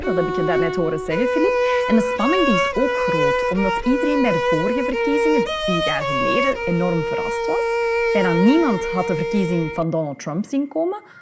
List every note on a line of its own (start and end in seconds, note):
0.02 1.10 F#4
1.10 2.18 B4
2.18 2.72 C#5
2.72 3.54 B4
3.55 3.82 A#4
3.83 4.92 B4
4.92 5.45 A#4
5.45 6.00 D#5
6.00 6.54 C#5
6.54 9.81 A#4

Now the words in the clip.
Dat heb ik je daarnet horen zeggen, Filip. En de spanning die is ook groot, omdat iedereen bij de vorige verkiezingen, vier jaar geleden, enorm verrast was. Bijna niemand had de verkiezing van Donald Trump zien komen.